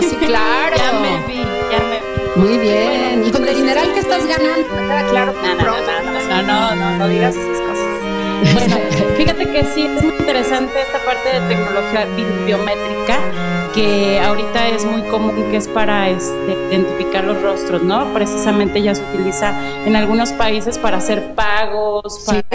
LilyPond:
<<
  \new Staff \with { instrumentName = "violin" } { \time 4/4 \tempo 4 = 90 dis''2 f''4 dis''4~ | dis''4 d''4 c''4 d''4 | dis''4 f''4. dis''8 cis''4 | dis''4 c''4 f''2 |
fis''4 f''4 dis''2 | f''8 fis''16 gis''16 f''8 dis''2 cis''8~ | cis''2. dis''4 | f''2. dis''4 | }
  \new Staff \with { instrumentName = "violin" } { \time 4/4 ais'4 c''4 d''4 c''4~ | c''4 g'4. c''8 b'4 | c''2 ais'8 a'8 ais'4~ | ais'4 gis'2 cis''4~ |
cis''2. c''4 | cis''2~ cis''8 c''4 gis'8~ | gis'1~ | gis'1 | }
  \new Staff \with { instrumentName = "viola" } { \time 4/4 g'2 gis'4 g'4 | f'2 dis'4 g'4~ | g'4 c'4 f'2 | dis'2 cis'4 gis'4 |
ais'4 gis'4 ais'4 gis'4~ | gis'2. fis'8 f'8~ | f'2. c'4 | cis'2. dis'4 | }
  \new Staff \with { instrumentName = "cello" } { \time 4/4 dis'4 c'4 b4 c'8 ais8 | a4 b4 c'4 g4 | c'8 ais8 a8 g8 f4 ais8 gis8 | g4 gis4 cis'4. c'8 |
ais4 f8 gis8 fis4 gis8. fis16 | f8 dis8 cis8 gis4 gis,4 cis8~ | cis4. cis'4. gis4 | cis2 cis'4 c'4 | }
>>